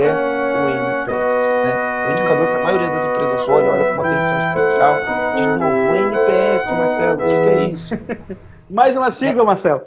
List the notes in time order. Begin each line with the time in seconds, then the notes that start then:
0.00 A#3 C#4 C#5 F#5
1.07 B3 F#4 B4 D#5
3.46 G3 B3 E5
3.72 F#3
3.96 E3 E4
4.03 G5
4.51 A3 C5 F#5
5.05 B3 D#4 B4
5.33 C4 A4
5.59 E4 G4 E5
5.88 B3
6.11 A3 C5 F#5
6.65 B3 D#4 B4
6.95 A4
7.17 E3 B3 G#4 E5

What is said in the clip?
é o NPS. Né? É um indicador que a maioria das empresas olha, olha com uma atenção especial. De novo, o NPS, Marcelo, o que, que é isso? mais uma sigla, Marcelo.